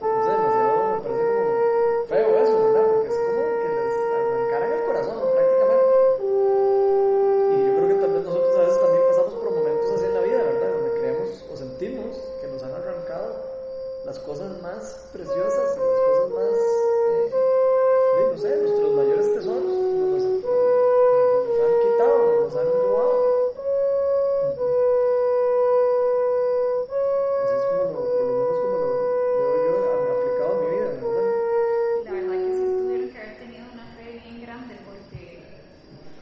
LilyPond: \new Staff \with { instrumentName = "horn" } { \time 4/4 \tempo 4 = 58 a'4 ais'4 a'4 ais'4~ | ais'4 c''4 g'2 | c''4 ais'2 c''4~ | c''2~ c''8. cis''8 c''8 ais'16~ |
ais'8. c''4 gis'4 fis'4 b'16~ | b'8. ais'4 b'4 cis''4 b'16~ | b'2 cis''4 b'4~ | b'2 ais'4 fis'4 | }